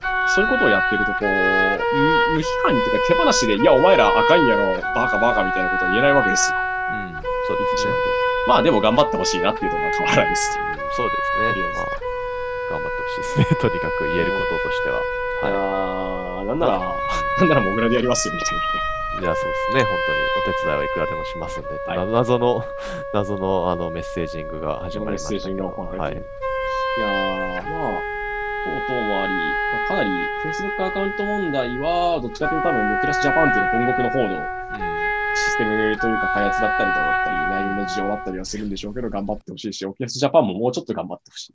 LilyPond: \new Staff \with { instrumentName = "oboe" } { \time 4/4 \tempo 4 = 50 fis'4 gis'8 ais'8 b'4 ais'4 | fis'2 b'4. a'8 | gis'4 cis''4 b'2~ | b'2 cis''4 dis''4 |
c''2 cis''2~ | cis''2 c''4 gis'4~ | gis'2. fis'4~ | fis'4 gis'4 fis'2 | }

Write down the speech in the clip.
そういうことをやってると、こう、無批判にというか手放しで、いや、お前ら赤いんやろ、バカバカみたいなことを言えないわけですよ。うん、そうですね。まあでも頑張ってほしいなっていうところは変わらないです、うん、そうですね。まあ、頑張ってほしいですね。とにかく言えることとしては。うん、はい。なんなら、うん、なんならモグラでやりますよみたいなね。いや、そうですね。本当に。お手伝いはいくらでもしますんで。はい、謎の、謎のあのメッセージングが始まりましたけど。はい、いやまあ、等々もあり、まあ、かなり Facebook アカウント問題は、どっちかというと多分、ロキラスジャパンっていうの本国の報道 システムというか開発だったりとだったり、内容の事情だったりはするんでしょうけど、頑張ってほしいし、オキラスジャパンももうちょっと頑張ってほしい。